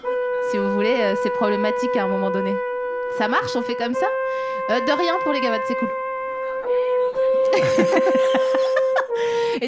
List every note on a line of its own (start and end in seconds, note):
0.03 3.93 B4
3.93 6.63 C5
6.64 7.13 B4
7.14 9.09 C5
9.09 9.58 A#4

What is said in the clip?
si vous voulez, euh, c'est problématique à un moment donné. Ça marche, on fait comme ça? Euh, De rien pour les gavottes, c'est cool. Et